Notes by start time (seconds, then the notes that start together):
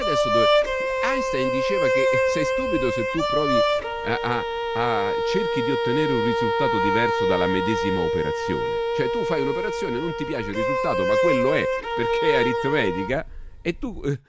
0.00 D5
0.65 C5
3.17 D5
3.82 A#4
10.53 C5
11.83 A#4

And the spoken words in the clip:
adesso dove... Einstein diceva che sei stupido se tu provi a, a- a- cerchi di ottenere un risultato diverso dalla medesima operazione. Cioè tu fai un'operazione, non ti piace il risultato, ma quello è perché è aritmetica e tu eh,